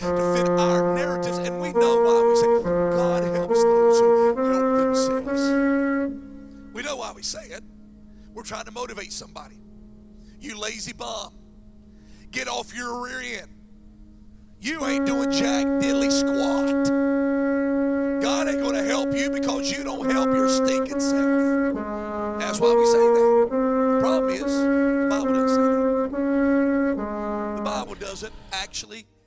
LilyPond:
\new Staff \with { instrumentName = "bassoon" } { \time 4/4 \tempo 4 = 69 f2 ais4 f4 | ais4 c'4 cis'4 gis4~ | gis1~ | gis1~ |
gis4 cis'2.~ | cis'2. c'4 | cis'4 gis4 ais4 c'4 | cis'4 c'4 cis'4 gis4 | }